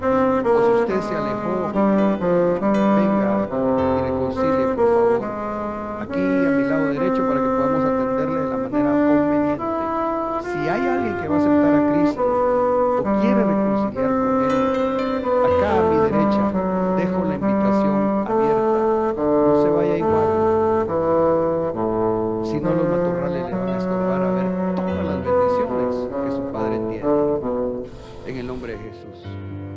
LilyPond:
\new Staff \with { instrumentName = "bassoon" } { \time 4/4 \tempo 4 = 69 c'8 ais8 gis4 g8 f8 g4 | c4 c'8 ais8 gis4 cis'4 | c'2 d'4 e'4 | f'4 d'4 b4 g4 |
c'4. b8 a8 g8 fis4 | g4 a4 d4 a4 | e4 a,4 f4 fis4~ | fis4 b8 b,8 cis8 a,8 d8 b,8 | }